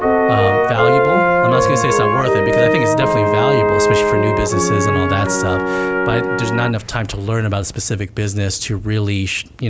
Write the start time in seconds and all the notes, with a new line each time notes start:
0.00 C4 F#4 A4 D#5
0.35 A#3 A#4
0.74 A3 F4 C5 F5
1.13 F3
1.50 A#3 C#5
1.85 G#3 A#4
2.07 G#4
2.21 G3 D#4 A#4 D#5
2.61 D#3
3.00 G#3 G#4 C5
4.13 F#3
4.49 F3 C#4 C#5
4.88 C#3
5.23 F#3 F#4 A#4